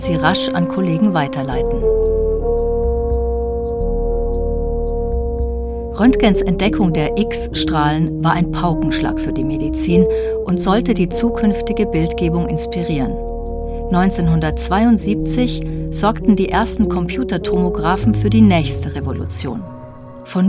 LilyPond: \new Staff \with { instrumentName = "tuba" } { \time 4/4 \tempo 4 = 100 c'2~ c'8 ais8 a4 | ais1~ | ais2 gis8 g8 dis8 ais8~ | ais8 dis2 dis'4.~ |
dis'8 a4 f4 ais4.~ | ais1~ | ais4 dis2 fis4 | f8 fis8 gis4 gis,4 cis4 | }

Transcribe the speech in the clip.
sie rasch an Kollegen weiterleiten. Röntgens Entdeckung der X-Strahlen war ein Paukenschlag für die Medizin und sollte die zukünftige Bildgebung inspirieren. 1972 sorgten die ersten Computertomographen für die nächste Revolution. Von